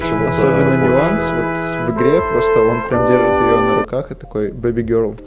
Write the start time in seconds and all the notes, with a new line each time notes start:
0.00 E3 E4 G#4 B4
1.94 A3 A4 C5
2.91 B3 D4 G4 D5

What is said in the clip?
Особенно больше. нюанс вот в игре просто он прям держит ее на руках и такой baby girl,